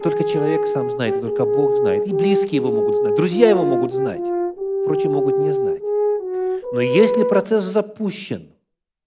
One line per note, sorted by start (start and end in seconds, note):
0.00 1.03 G#4
1.03 1.24 G4
1.25 2.07 G#4
2.07 2.49 G4
2.49 3.29 G#4
3.29 3.90 F4
3.90 4.11 G4
4.13 4.55 F4
4.56 5.80 G4
5.80 6.19 G#4
6.19 6.61 F#4
6.62 7.45 B4